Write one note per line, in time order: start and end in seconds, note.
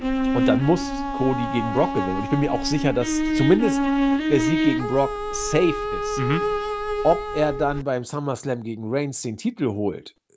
0.00 0.60 C4
0.60 3.00 C#4
3.01 3.59 D#4
3.59 4.19 C#4
4.19 4.79 D#4
4.79 7.79 G#4